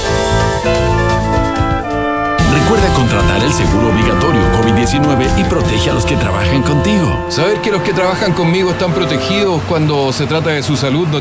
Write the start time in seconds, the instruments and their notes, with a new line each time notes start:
0.00 bassoon E4, oboe G4, clarinet G4, flute A#5
0.60 clarinet F4, bassoon F4, oboe C5, flute A5
0.90 oboe D5
1.21 bassoon C#4, clarinet E4, oboe E5
1.52 flute G5
1.83 bassoon D4, clarinet A4, oboe D5, flute F5
2.41 bassoon E4, clarinet G4, flute G5
2.75 oboe C5
3.03 bassoon F4, clarinet F4, flute A5
3.36 bassoon E4
3.68 bassoon D4, oboe D5
3.97 bassoon C4
4.28 bassoon A#3, flute G5
4.89 bassoon C4, clarinet E4, oboe C5
5.48 bassoon F3, clarinet F4, flute A5
8.86 bassoon C4, clarinet G4, flute E5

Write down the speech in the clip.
Recuerda contratar el seguro obligatorio COVID-19 y protege a los que trabajan contigo. Saber que los que trabajan conmigo están protegidos cuando se trata de su salud no